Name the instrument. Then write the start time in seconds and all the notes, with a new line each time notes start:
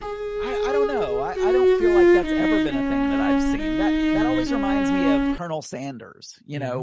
viola
0.01 G#4
1.36 F#4
1.79 F4
2.23 D#4
2.69 C#4
3.58 D#4
4.46 C#4